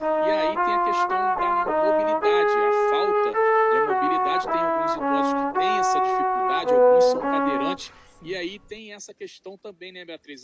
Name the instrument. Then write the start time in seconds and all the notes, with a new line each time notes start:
trombone
0.00 D#4
0.55 F4
1.09 F#4
1.38 F4
1.67 D#4
2.21 G#4
3.33 A4
3.89 F#4
4.47 E4
4.99 C#4
5.54 F#4
6.64 B3
7.22 C#4